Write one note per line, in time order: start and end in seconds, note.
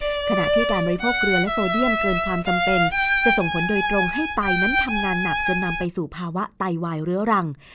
0.00 0.98 D5
0.99 1.46 F#5
1.46 2.44 E5
2.45 2.91 F5
2.91 3.39 G5
3.40 4.37 G#5
4.41 4.87 G5
4.87 5.85 G#5